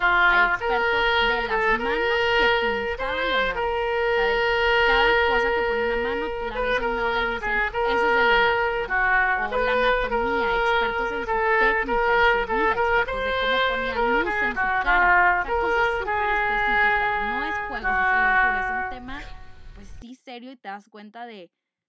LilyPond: \new Staff \with { instrumentName = "oboe" } { \time 4/4 \tempo 4 = 101 f'4 ais'4. a'8 ais'4~ | ais'4 c''4 ais'2~ | ais'2. b'8 ais'8~ | ais'8 gis'8 ais'2 fis'4 |
b'4 ais'2 a'4 | ais'4 a'8 ais'8 c''4. ais'8 | gis'8 fis'8 f'4 ais'4 gis'4~ | gis'2 fis'2 | }